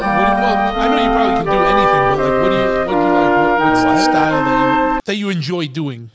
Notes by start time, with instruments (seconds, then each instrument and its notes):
0.00 bassoon G3, clarinet A#3, oboe D5, flute G5
0.35 oboe D#5
0.72 bassoon A3, clarinet C4, flute F5
1.43 bassoon B3, clarinet G4, oboe D5, flute G5
2.16 bassoon C4, oboe C5, flute D#5
2.87 bassoon D4, clarinet F4, oboe A#4, flute F5
3.57 clarinet D#4, bassoon D#4, flute G5
4.29 bassoon C4, oboe C5, flute A5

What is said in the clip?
What do you, well, I know you probably can do anything, but like, what do you? What do you like? What What's do the I like? style that you that you enjoy doing?